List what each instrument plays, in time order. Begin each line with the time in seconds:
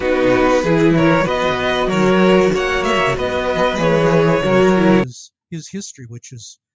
0.00 cello B3, viola D#4, violin F#4 B4
0.63 cello E3, viola E4, violin G#4
0.96 violin A#4 C#5
1.24 cello B3, viola F#4, violin B4 D#5
1.87 cello F#3, violin A#4 C#5
2.53 cello A#3, violin C#5 F#5
2.83 violin E5
3.16 cello B3, violin B4 D#5
3.77 cello E3, viola G#4, violin C#5
4.43 cello F#3, viola F#4, violin A#4
4.75 viola E4